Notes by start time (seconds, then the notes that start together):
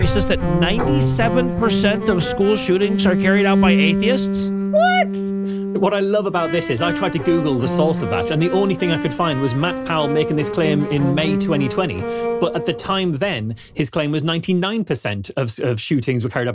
0.02 C4
0.40 F3
0.83 C3
1.21 F3
1.61 G3
2.00 A3
2.21 B3
2.41 C4
2.79 G3
6.37 E4
6.77 D4
7.21 C4
7.62 F3
8.00 A#3
8.39 C4
8.79 D4
9.20 D#4
9.60 C4
9.98 A#3
10.41 G#3
10.60 G3
10.78 G#3
10.99 F3
11.21 G3
11.60 G#3
11.99 A#3